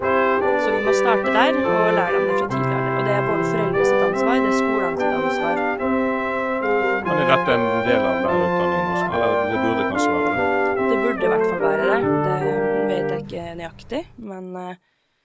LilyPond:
<<
  \new Staff \with { instrumentName = "trumpet" } { \time 4/4 \tempo 4 = 145 c''4 d''2 e''8 d''8~ | d''2 c''2~ | c''4 d''4 e''2 | g''4. f''8 e''2 |
f''4 gis''4 g''2 | a''2 g''2 | f''2 e''4 d''8 c''8 | ais'4 a'4 g'2 | }
  \new Staff \with { instrumentName = "horn" } { \time 4/4 g'4. a'8 b'4 c''4~ | c''4 b'4 g'2~ | g'1~ | g'1 |
gis'8 ais'8 c''4 cis''4 c''4~ | c''4. d''16 e''16 d''4 c''8 ais'8 | a'4 g'2 a'4 | d'8 g'4 fis'8 d'2 | }
  \new Staff \with { instrumentName = "trombone" } { \time 4/4 e'4 d'4 g'2 | a'4 g'8 f'8 e'2~ | e'4 b4 c'2 | d'8 c'8 d'4 c'2~ |
c'4 f'2 e'4 | f'2. e'4 | f'4 d'4 c'4 a4 | ais8 c'8 d'4 ais2 | }
  \new Staff \with { instrumentName = "tuba" } { \time 4/4 c'4 b4 g4 c'4 | f4 g4 c2 | e4 g4 c'2 | b2 c'2 |
gis8 g8 f4 ais4 c'4 | f2 ais4 c'4 | d'4 b4 c'4 fis4 | g4 d4 g2 | }
>>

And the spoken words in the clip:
Så vi må starte der og lære dem det fra tidlig alder. Og det er både foreldre sitt ansvar, det er skolene sitt ansvar. Men er dette en del av lærerutdanningen også, eller det burde kanskje være det? Det burde i hvert fall være det. Det vet jeg ikke nøyaktig, men eh,